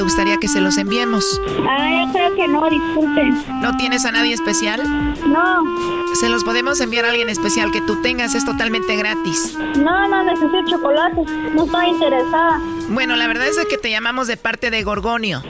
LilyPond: \new Staff \with { instrumentName = "clarinet" } { \time 4/4 \tempo 4 = 139 e'4 d'4 g'2 | c'4 g'8 f'8 e'4 d'4 | c'4. d'8 e'4 d'4 | e'4 f'2. |
ais'4 e'2 cis'4 | fis'4 e'4 dis'4 e'4~ | e'2 dis'4 e'4~ | e'2 dis'4 gis'4 | }